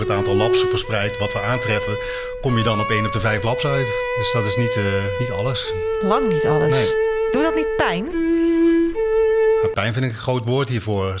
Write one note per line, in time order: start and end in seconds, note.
0.01 0.82 F#4
0.82 2.44 B4
2.47 3.23 C#5
3.23 5.64 B4
5.64 8.07 A4
8.12 8.93 E4
8.94 9.74 A4